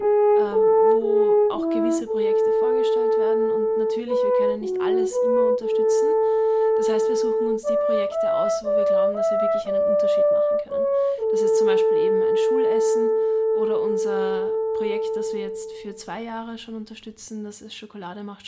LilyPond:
\new Staff \with { instrumentName = "horn" } { \time 4/4 \tempo 4 = 118 gis'4 a'4 gis'4 e'4 | a'1 | b'4 fis'4 b'4 a'4~ | a'2. d''4 |
e''4 d''4 e''4 d''4~ | d''4 cis''4 a'2~ | a'1~ | a'1 | }